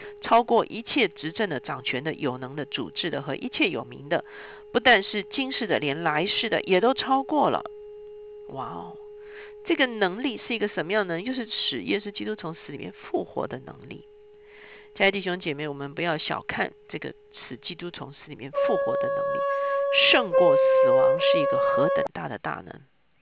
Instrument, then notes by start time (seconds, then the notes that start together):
horn
0.00 G#4
18.53 C#5
20.31 C5
21.18 C#5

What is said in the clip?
超过一切执政的、掌权的、有能的、主治的和一切有名的，不但是今世的，连来世的也都超过了。哇哦，这个能力是一个什么样呢？就是使耶稣基督从死里面复活的能力。亲爱弟兄姐妹，我们不要小看这个使基督从死里面复活的能力，胜过死亡是一个何等大的大能。